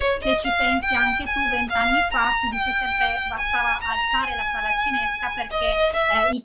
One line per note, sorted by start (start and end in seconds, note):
0.00 0.20 C#5
0.21 0.42 D#5
0.43 0.81 F5
0.81 1.23 G5
1.25 1.68 G#5
1.69 2.10 F5
2.10 2.52 A#5
2.52 3.36 G5
3.37 3.80 G#5
3.81 4.22 A#5
4.22 5.49 G#5
5.50 5.93 D#5
5.93 6.33 E5